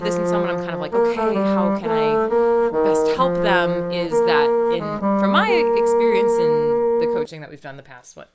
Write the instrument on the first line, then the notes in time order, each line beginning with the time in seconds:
bassoon
0.00 F3
0.91 A#3
1.16 A3
1.33 G3
1.83 A3
2.29 A#3
2.71 D#3
3.17 F3
4.10 A#3
4.79 G#3
5.00 G3
5.45 A#3